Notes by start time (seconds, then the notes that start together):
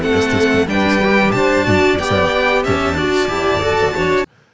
0.00 A3 C4 A4 F#5
0.66 G3 D4 B4 G5
1.01 G4
1.31 D4 C5 A5
1.64 F#4 D5
1.98 B3 G4 G5
2.62 C#4 E5 A5
2.94 D4 F#4 D5
3.28 E4 G4
3.60 F#4 A4
3.93 D4 F#4 C#5